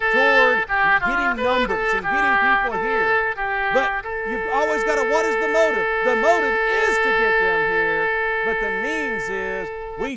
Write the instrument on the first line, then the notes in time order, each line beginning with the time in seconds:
oboe
0.00 A4
0.68 G4
1.00 F4
1.37 B4
1.67 A4
2.03 G4
2.70 A4
3.36 G4
4.03 A4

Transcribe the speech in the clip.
toward getting numbers and getting people here. But you've always got to, what is the motive? The motive is to get them here, but the means is we